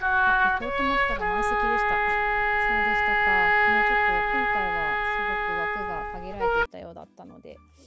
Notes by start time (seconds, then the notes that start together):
0.00 F#4
0.61 C#5
1.19 G#4
6.39 A#4